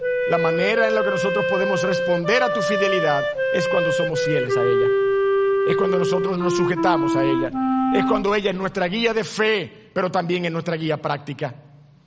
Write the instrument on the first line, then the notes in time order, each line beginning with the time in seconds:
clarinet
0.00 B4
0.72 C5
2.23 D5
3.35 C5
4.11 B4
4.48 G4
6.36 F4
6.73 E4
7.49 C4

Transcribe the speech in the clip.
la manera en la que nosotros podemos responder a tu fidelidad es cuando somos fieles a ella. Es cuando nosotros nos sujetamos a ella. Es cuando ella es nuestra guía de fe, pero también es nuestra guía práctica.